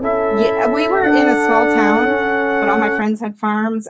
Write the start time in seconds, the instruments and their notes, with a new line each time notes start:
0.00 tuba C#4, trombone E4, horn A4, trumpet E5
1.02 trombone D4, tuba D4, trumpet F#5
2.02 trombone C#4, tuba C#4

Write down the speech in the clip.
Yeah, we were in a small town but all my friends had farms.